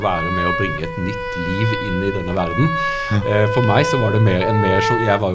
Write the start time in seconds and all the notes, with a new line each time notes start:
0.00 C#5
0.81 B4
2.37 C#5
3.21 B4
4.39 A4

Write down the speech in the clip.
være med og bringe et nytt liv inn i denne verden. Uh, for meg så var det mer en mer så Jeg var